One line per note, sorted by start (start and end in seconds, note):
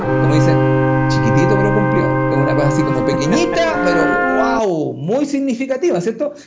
0.00 2.79 C3
0.00 3.70 D#4
0.00 3.69 G4
0.00 4.59 C5
2.79 3.22 C4
3.22 3.68 A#3
3.68 4.59 G#3
3.68 4.17 D4
3.68 4.59 F4
4.19 4.59 C4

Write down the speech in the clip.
como dicen, chiquitito pero cumplió. Es una cosa así como pequeñita, pero wow, muy significativa, ¿cierto?